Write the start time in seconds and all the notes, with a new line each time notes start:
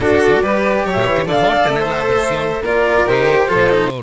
0.00 D4 F#4 A4 D5
0.42 G3 G4 B4
0.85 F#3 C#5
0.92 E5
1.04 E3
1.25 D3 A4 D5 F5
1.67 A3 E5
1.78 C5
2.62 A#3 F4 A#4 D5
3.06 D#3 G4 C5
3.48 F3 F4 A4
3.70 D#4